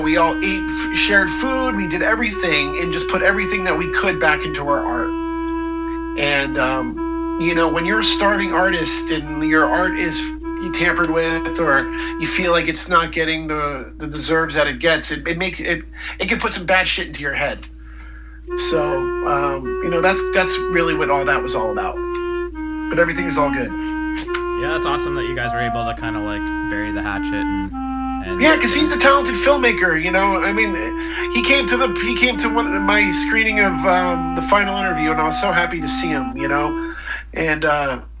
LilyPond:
\new Staff \with { instrumentName = "clarinet" } { \time 4/4 \tempo 4 = 52 dis'2 fis'2 | e'4. dis'8 e'2 | dis'4 e'2 dis'4~ | dis'1 |
f'4 fis'2 f'8 dis'8 | cis'8 dis'8 f'4 ais8 dis'4 d'8 | c'8 f'4. e'4 f'4 | d'4 c'4 b4 c'8 e'8 | }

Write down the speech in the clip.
we all ate, shared food, we did everything, and just put everything that we could back into our art. And um, you know, when you're a starving artist and your art is you tampered with or you feel like it's not getting the the deserves that it gets it, it makes it it can put some bad shit into your head. So um, you know that's that's really what all that was all about. But everything is all good. Yeah, that's awesome that you guys were able to kind of like bury the hatchet and and yeah because he's a talented filmmaker you know? I mean he came to the he came to one my screening of um, the final interview and i was so happy to see him you know? And uh,